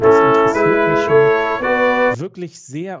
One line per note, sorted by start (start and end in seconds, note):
0.00 0.53 A3
0.00 0.55 C#4
0.00 1.07 E4
0.00 0.54 A4
0.53 1.06 G#3
0.53 1.62 E4
0.53 1.08 B4
1.06 1.59 A3
1.06 1.61 A4
1.06 1.62 C#5
1.59 2.13 B3
1.59 2.15 F#4
1.59 2.15 B4
1.59 2.15 D5